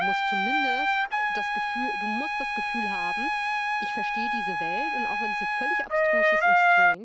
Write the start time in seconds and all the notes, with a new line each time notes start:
0.00 G5
1.10 G#5
5.89 D#5
6.41 F5